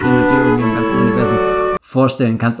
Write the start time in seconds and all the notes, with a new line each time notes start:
0.00 B3 D4 F#4 B4
0.32 G#4
0.58 A3 E4 A4 C#5
0.88 G3
1.17 F#3 F#4 D5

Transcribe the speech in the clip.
den du dir irgendwie im ganzen Universum vorstellen kannst.